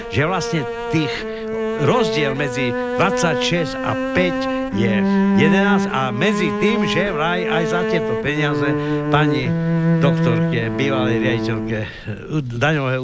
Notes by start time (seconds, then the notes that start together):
0.00 A#3
1.19 A3
2.36 B3
3.53 C4
4.72 G3
5.88 G#3
7.08 A3
8.24 D3
9.44 E3
10.60 A2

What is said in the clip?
že vlastne tých rozdiel medzi 26 a 5 je 11 a medzi tým, že vraj aj za tieto peniaze pani doktorke, bývalej riaditeľke eh, daňového